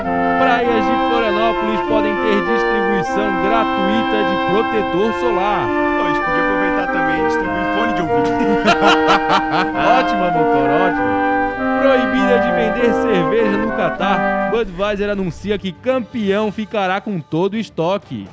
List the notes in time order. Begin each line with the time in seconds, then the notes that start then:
0.00 F3 C4 A4 F5
0.61 C4 E4 C5 G5
1.23 F4 A5
1.54 E4
1.85 D4 D5
2.14 C4
2.43 A#3 G5
3.04 C4 E4 C5
4.99 F4 A5
5.62 D4 D5
6.21 B3 D4 G5
6.84 C4 D#4 G4
7.15 A#3
7.42 G#3 C5 F5
8.06 A#3 D4 A#4
8.67 D#3 D#4 G5
9.72 G#3 C5 F5
10.32 A#3 D4 A#4
10.63 G#4
10.90 B3 G4 G5
11.55 C4 D#5
12.15 G3 B3 D5
12.45 F3
12.75 D#3 C4 C5
13.35 C3 D#4 A4
13.66 A3 F#4
13.95 G3 B3 G4 D5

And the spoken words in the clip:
Praias de Florianópolis podem ter distribuição gratuita de protetor solar. Pô, a gente podia aproveitar também e distribuir fone de ouvido. Ótima, motor, ótima. Proibida de vender cerveja no Catar, Budweiser anuncia que campeão ficará com todo o estoque.